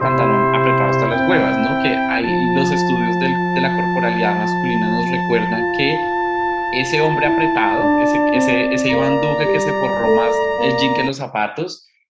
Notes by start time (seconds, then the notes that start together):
0.00 C3 E4 G4 C5
1.10 C4 C5 G5
2.21 F3 F4 A5
5.56 F4
7.24 E4
7.75 D4 D5
8.32 C4
8.87 A#3 A#5
9.43 G3
10.03 A3
10.57 A#3